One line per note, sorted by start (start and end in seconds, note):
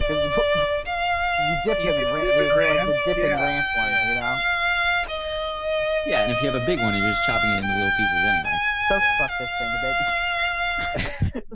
0.00 0.85 D5
0.85 1.68 F5
1.68 3.36 D5
3.36 4.21 G5
4.21 5.05 F5
5.08 6.76 D#5
6.76 7.61 F5
7.62 8.44 G5
8.44 9.28 G#5
9.28 10.97 F5